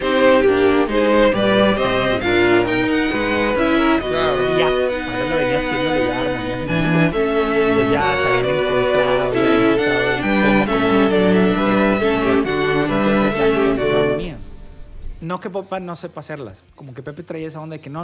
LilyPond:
<<
  \new Staff \with { instrumentName = "violin" } { \time 4/4 \tempo 4 = 135 c''4 g'4 c''4 d''4 | dis''4 f''4 g''8 fis''4. | e''4 dis''2 fis''4~ | fis''2. gis''4 |
e''2 fis''4 d''4~ | d''4 e''4 fis''4 g''4 | e''4 d''8 e''2~ e''8 | fis''4 e''2 d''4 | }
  \new Staff \with { instrumentName = "violin" } { \time 4/4 g'2 gis'8 c''8 b'4 | c''4 ais'2 b'4~ | b'8 ais'8 b'2.~ | b'1 |
a'2 cis''4 b'4~ | b'4 a'2 b'4 | a'2 b'4 a'8 g'8 | fis'4 b'4 a'8 g'8 fis'4 | }
  \new Staff \with { instrumentName = "viola" } { \time 4/4 dis'4 d'4 dis'4 g'4~ | g'4 f'4 dis'2 | e'4 fis'2 dis'4~ | dis'2. d'4 |
cis'2 fis'2~ | fis'4 e'4 d'2 | cis'4 d'2 cis'4 | d'2 cis'4 a4 | }
  \new Staff \with { instrumentName = "cello" } { \time 4/4 c'4 ais4 gis4 g4 | c'4 d'4 dis'4 gis4 | cis'4 b2.~ | b2. e4 |
a2 ais4 b4~ | b4 cis'4 d'4 g4 | a8 g8 fis4 g4 a4 | d4 g4 a4 d4 | }
>>